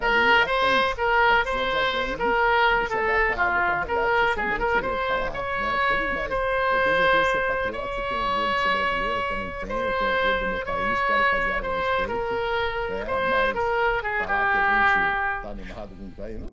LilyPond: \new Staff \with { instrumentName = "oboe" } { \time 4/4 \tempo 4 = 124 ais'4 c''4 ais'4 c''4~ | c''8 ais'4. a'4 f'4 | ais'4 gis'8 ais'8 c''4 cis''4~ | cis''4 c''2. |
cis''1 | c''2 cis''2 | c''4 ais'2 c''4 | ais'4 gis'8 g'2~ g'8 | }